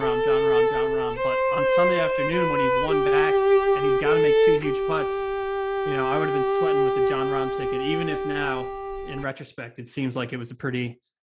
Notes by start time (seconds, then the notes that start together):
0.00 A4
1.15 C5
2.31 B4
2.88 G4
4.03 A4
4.62 G4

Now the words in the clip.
Rahm, Jon Rahm, Jon Rahm. But on Sunday afternoon, when he's one back and he's got to make two huge putts, you know, I would have been sweating with the Jon Rahm ticket, even if now, in retrospect, it seems like it was a pretty,